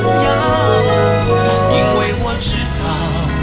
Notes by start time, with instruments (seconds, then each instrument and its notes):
0.00 tuba A#3, trombone F#4, horn C#5, flute F#5
0.21 flute E5
0.40 tuba B3, horn B4, flute D#5
0.65 tuba A3
0.83 tuba G#3, trombone G#4, flute E5
1.25 tuba A#3, trombone F#4, flute C#5, horn C#5
1.66 tuba B3, flute D#5
1.89 horn B4